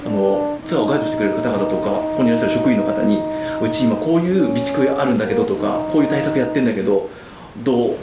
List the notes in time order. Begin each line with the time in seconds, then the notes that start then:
0.00 D4
0.60 D#4
4.28 C#4
5.21 A#3
5.50 D#4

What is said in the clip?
あのツアーをガイドしてくれる方々とかここにいらっしゃる職員の方にうち今こういう備蓄あるんだけどとかこういう対策やってんだけどどう？